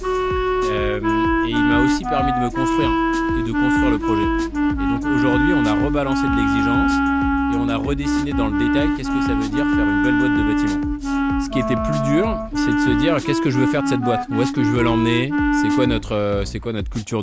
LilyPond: \new Staff \with { instrumentName = "clarinet" } { \time 4/4 \tempo 4 = 120 fis'2 e'4 d'4 | b4 e'2 d'4 | e'4 d'8 cis'8 d'2 | cis'1 |
d'8 cis'8 d'4 cis'4 d'4~ | d'2 cis'4 a4~ | a4 d'4. e'8 d'8 cis'8 | b8 cis'8 d'8 e'4 d'4. | }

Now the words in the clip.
Euh, et il m'a aussi permis de me construire et de construire le projet. Et donc aujourd'hui on a rebalancé de l'exigence et on a redessiné dans le détail qu'est-ce que ça veut dire faire une belle boîte de bâtiment. Ce qui était plus dur, c'est de se dire qu'est-ce que je veux faire de cette boîte, où est-ce que je veux l'emmener, c'est quoi notre euh, quoi notre culture